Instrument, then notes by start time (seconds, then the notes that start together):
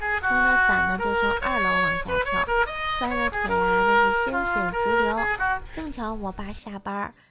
oboe
0.00 G#4
0.21 F#4
0.98 A#4
1.41 C#5
2.08 B4
2.25 C#5
2.47 A#4
2.66 D#5
3.09 C#5
3.32 G#4
3.49 A#4
4.31 F4
4.72 A#4
5.17 G#4
5.38 F#4